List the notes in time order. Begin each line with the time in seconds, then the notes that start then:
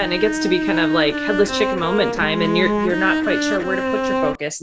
0.00 D#4
1.10 D4
1.47 C4
1.78 A#3
2.19 G#3
2.90 D#4
3.24 D4
3.62 C4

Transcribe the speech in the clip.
and it gets to be kind of like headless chicken moment time and you're you're not quite sure where to put your focus.